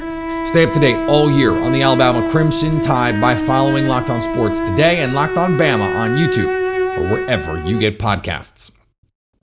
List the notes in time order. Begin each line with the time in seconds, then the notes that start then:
0.00 E4
2.95 D#4
3.94 E4
4.92 F#4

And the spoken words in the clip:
Stay up to date all year on the Alabama Crimson Tide by following Locked On Sports today and Locked On Bama on YouTube or wherever you get podcasts.